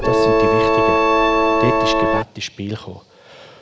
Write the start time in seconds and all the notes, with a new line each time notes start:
0.00 A3 E4 C#5 A5